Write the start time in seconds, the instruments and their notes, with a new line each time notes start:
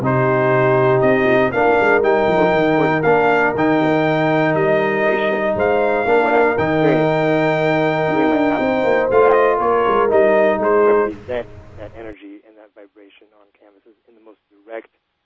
0.00 tuba C3, trombone D#4, horn G4, trumpet C5
1.01 tuba C4, trumpet D#5
1.51 tuba A#3, trombone D4, horn A#4, trumpet F5
1.80 tuba G#3
2.01 tuba G3, trombone D#4, trumpet G5
2.28 tuba F3
2.53 tuba D#3
3.02 tuba A#3, trombone D4, trumpet F5
3.55 tuba D#3, trombone D#4, trumpet G5
4.54 tuba G3, trumpet D#5
5.55 tuba G#3, horn C5, trumpet F5
6.05 tuba A#3, trombone D4, horn A#4
6.57 tuba D#3, trombone D#4, trumpet G5
8.08 tuba D#4
8.31 tuba D4
8.59 tuba C4, horn C5
8.83 tuba A#3
9.10 tuba A3, trombone F4, trumpet F5
9.31 trumpet D#5
9.57 tuba A#3, horn A#4, trumpet C#5
9.87 tuba G#3
10.09 tuba G3, trombone D#4, trumpet D#5
10.58 tuba G#3, horn G#4, trumpet C5